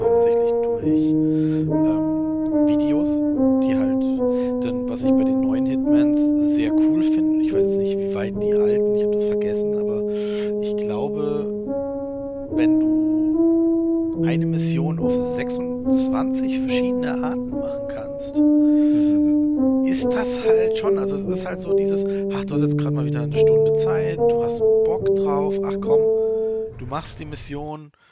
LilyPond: \new Staff \with { instrumentName = "tuba" } { \time 4/4 \tempo 4 = 72 ais4 dis4 dis'4 d'4 | c'4 b4 c'4 d'4 | dis'4 g4 gis2~ | gis2 cis'4 dis'4 |
e'4 e4 b4 c'4 | b4 cis'4 d'4. c'8 | b8 a8 g8 fis8 g4 d4 | a4 ais8 a8 g4 a4 | }